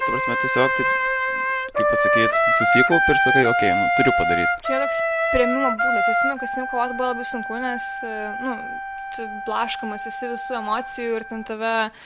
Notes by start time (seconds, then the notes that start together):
0.00 C5
1.75 D5
2.32 E5
2.60 F5
2.90 G5
3.44 F5
4.64 E5
5.77 F5
6.35 G5